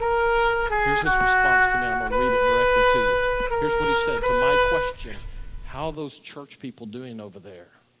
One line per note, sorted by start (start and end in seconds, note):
0.00 0.70 A#4
0.70 1.04 G#4
1.04 2.10 F#4
2.10 3.50 B4
3.50 4.20 A#4
4.21 4.92 B4